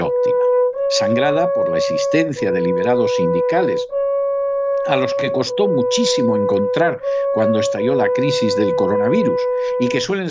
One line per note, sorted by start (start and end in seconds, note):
0.00 0.73 B4
0.73 2.29 C#5
2.36 3.89 B4
3.89 5.45 C#5
5.46 7.00 B4
7.00 7.76 C#5
7.76 10.10 B4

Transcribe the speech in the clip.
óptima sangrada por la existencia de liberados sindicales, a los que costó muchísimo encontrar cuando estalló la crisis del coronavirus y que suelen